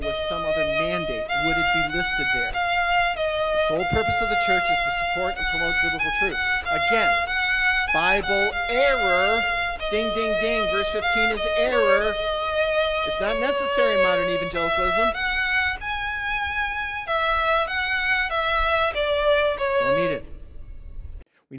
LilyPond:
\new Staff \with { instrumentName = "violin" } { \time 4/4 \tempo 4 = 95 dis''2 f''4 fis''4 | f''4 dis''4 f''2~ | f''8 fis''4 gis''8 fis''8 f''4 fis''8~ | fis''8 gis''8 fis''8 f''2 dis''8~ |
dis''4. f''8 dis''8 cis''8 dis''4~ | dis''4 cis''2 e''4 | fis''4 gis''2 e''4 | fis''4 e''4 d''4 cis''4 | }